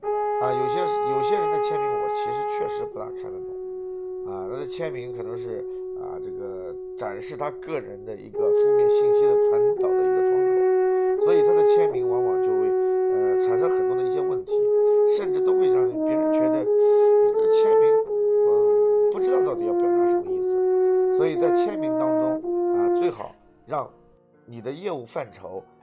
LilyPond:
\new Staff \with { instrumentName = "horn" } { \time 4/4 \tempo 4 = 83 gis'1 | fis'1~ | fis'2.~ fis'8 gis'8~ | gis'4. fis'2 gis'8~ |
gis'8 fis'2.~ fis'8 | gis'4 fis'4 dis'4 gis'4 | a'4 gis'4. fis'8 f'4 | fis'4. f'8 dis'4 f'4 | }